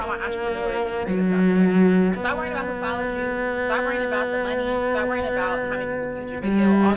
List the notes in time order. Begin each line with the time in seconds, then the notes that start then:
0.00 A#3
1.07 F#3
2.15 B3
6.42 G3